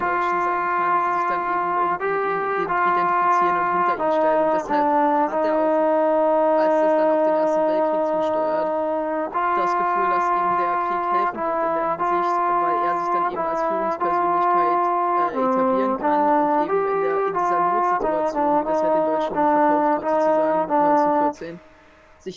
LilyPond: \new Staff \with { instrumentName = "trombone" } { \time 4/4 \tempo 4 = 90 f'2. g'4 | f'2 dis'4 d'4 | dis'1~ | dis'2 f'2~ |
f'4 e'4 f'2 | e'4 f'2 c'4 | d'4 g'4 f'4 dis'8 d'8 | dis'4 d'4 dis'4 d'4 | }